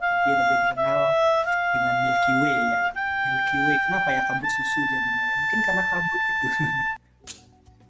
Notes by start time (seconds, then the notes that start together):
0.00 F5
0.76 E5
1.45 F5
2.94 G5
4.41 A5